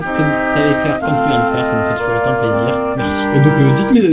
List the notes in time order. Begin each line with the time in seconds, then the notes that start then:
0.00 C4 D#4 G4 D#5
0.99 A3 C4 F4 F5
1.50 D#5
1.97 A#3 D5
2.49 C4
2.96 G3 D4 G4 A#4
3.44 E4